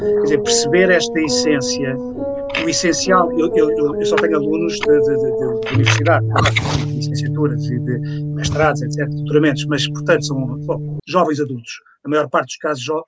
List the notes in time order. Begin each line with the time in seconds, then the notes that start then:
0.00 G#3
0.44 A#3
1.26 B3
2.17 C#4
3.06 B3
3.50 A3
3.91 G#3
4.83 A3
5.72 A2
6.59 D3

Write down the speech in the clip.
quer dizer, perceber esta essência, o essencial, eu, eu, eu só tenho alunos de, de, de, de universidade, de licenciaturas e de mestrados, etc., doutoramentos, mas, portanto, são bom, jovens adultos, na maior parte dos casos, jo,